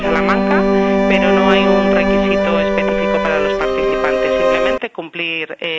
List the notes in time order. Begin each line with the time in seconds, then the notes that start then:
0.00 G3 B3 G4 D5
2.38 G4 B4
3.58 C4 C5 D#5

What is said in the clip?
Salamanca, pero no hay un requisito específico para los participantes, simplemente cumplir